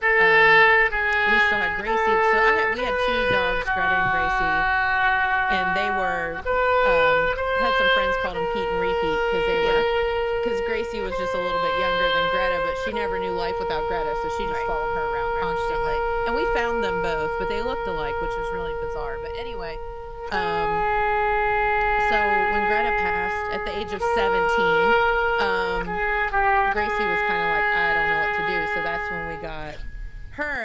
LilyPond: \new Staff \with { instrumentName = "oboe" } { \time 4/4 \tempo 4 = 65 a'4 gis'4 a'4 b'4 | fis'2. b'4 | c''4 ais'2. | c''2 ais'2~ |
ais'1~ | ais'2 gis'2~ | gis'2 ais'2 | gis'8 g'8 gis'2. | }